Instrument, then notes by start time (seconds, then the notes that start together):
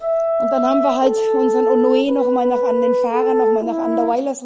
horn
0.00 E5
1.02 A4
2.07 B4
3.10 A4
3.61 E4